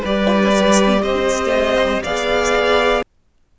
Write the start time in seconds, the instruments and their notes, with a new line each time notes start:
0.00 cello G3, violin B4 D5
0.07 viola G4
1.02 cello C4, violin C5 D#5
2.03 cello B3, viola G#4, violin D5 F5